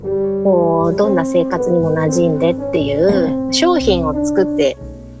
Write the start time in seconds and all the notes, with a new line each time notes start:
0.02 G3
1.01 C4
1.56 B3
2.06 C4
2.57 C#4
3.11 C4
4.13 D4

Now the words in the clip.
こう、どんな生活にも馴染んでっていう商品を作って